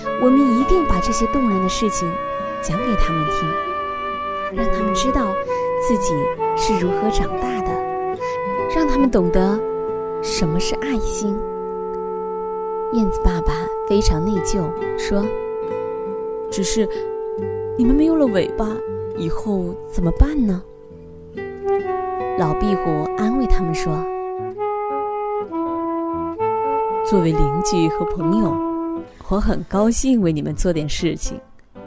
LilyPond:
\new Staff \with { instrumentName = "saxophone" } { \time 4/4 \tempo 4 = 66 cis''2. d''4~ | d''4 cis''4 b'4 a'8 g'8 | fis'4 b'4 a'2~ | a'1~ |
a'1~ | a'2.~ a'8. g'16 | fis'2. gis'4 | e'4 a'4 gis'4 e'4 | }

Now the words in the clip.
我们一定把这些动人的事情讲给他们听。”让他们知道自己是如何长大的，让他们懂得什么是爱心。燕子爸爸非常内疚，说：“只是你们没有了尾巴，以后怎么办呢？老壁虎安慰他们说：“作为邻居和朋友，我很高兴为你们做点事情。